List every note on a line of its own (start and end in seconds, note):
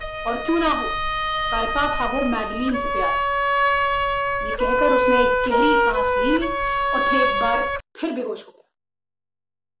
0.00 2.72 D#5
2.72 4.57 C#5
4.58 5.50 B4
5.50 5.93 A#4
5.93 6.39 B4
6.40 7.79 C#5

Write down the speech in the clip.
और क्यों ना हो? करता था वो मैडलिन से प्यार। ये कहकर उसने एक गहरी सांस ली और फिर एक बार फिर बेहोश हो गया।